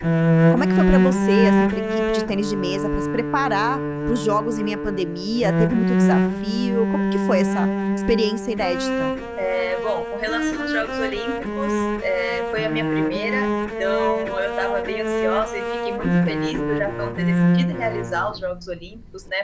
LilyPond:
\new Staff \with { instrumentName = "cello" } { \time 4/4 \tempo 4 = 105 e4 fis4 g4 a4 | d1~ | d4. e8 fis4 g4~ | g2. c'4 |
ais2 dis'8 d'8 c'8 ais8 | gis4 ais4 dis4 gis4 | a4 ais4 a4 ais4 | f8 dis8 d8 ais,8 f4 ais,4 | }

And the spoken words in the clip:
Como é que foi para você, assim, para a equipe de tênis de mesa, para se preparar para os jogos em meia pandemia? Teve muito desafio? Como que foi essa experiência inédita? É, bom, com relação aos Jogos Olímpicos, é, foi a minha primeira, então eu estava bem ansiosa e fiquei muito feliz do Japão ter decidido realizar os Jogos Olímpicos, né?